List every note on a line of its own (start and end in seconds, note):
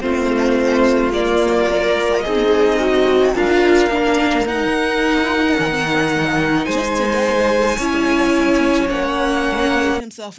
0.00 1.13 A3
0.00 1.11 C4
0.00 2.24 F4
0.00 1.11 C5
1.13 2.24 A#3
1.13 1.69 A#3
1.13 2.20 D5
1.69 2.23 A#4
2.20 3.34 C4
2.20 3.34 D#4
2.20 2.78 G#4
2.20 3.31 D#5
2.79 3.34 F#4
3.34 3.89 D4
3.34 3.90 F4
3.34 6.66 A#4
3.34 4.47 F5
3.89 4.44 A#3
3.89 4.45 D4
4.45 5.56 D#4
4.45 7.80 D#4
4.45 6.65 F#5
5.58 6.66 D#3
6.65 7.77 G#3
6.65 7.77 C5
6.65 8.87 G#5
7.77 8.89 C#4
7.77 8.88 E4
7.77 9.99 C#5
8.88 10.00 A#3
8.88 9.99 C#4
8.88 10.00 F#5